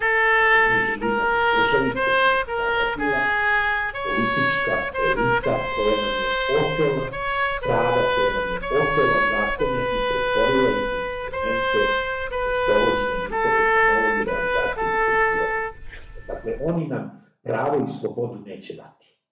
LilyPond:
\new Staff \with { instrumentName = "oboe" } { \time 4/4 \tempo 4 = 122 a'2 ais'2 | c''4 ais'4 gis'2 | cis''2 c''8 ais'8 c''4~ | c''2~ c''8 cis''4 b'8~ |
b'4. cis''2 b'8~ | b'2. c''4~ | c''4 b'2 a'4~ | a'4 b'4 a'2 | }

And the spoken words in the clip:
Dakle, mi živimo u državi koju je zarobila politička elita koja nam je otela prava koja nam je otela zakone i pretvorila ih u instrumente sprovođenja njihove samovolje i realizacije njihovih privatnih interesa. Dakle, oni nam pravo i slobodu neće dati.